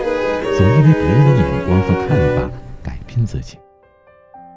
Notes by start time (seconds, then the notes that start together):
0.00 A#3 D#4 G#4 B4
0.24 G#3
0.42 G3 D#4 A#4 C#5
0.83 G#3 G#4 B4
1.04 F#3
1.23 F3 C#4
1.64 F#3 F#4 A#4
2.07 B2 D4 B4